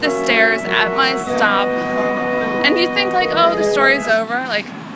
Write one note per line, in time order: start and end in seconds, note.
0.00 0.63 A#3
0.00 0.65 C#4
0.00 0.63 F#4
0.00 1.25 E5
0.63 1.25 F#3
0.63 3.50 F#4
0.63 1.27 A#4
1.25 3.17 B3
1.25 4.12 B4
1.25 3.81 D#5
3.20 3.52 A#3
3.50 4.12 G#3
3.50 4.12 G#4
3.85 4.12 E5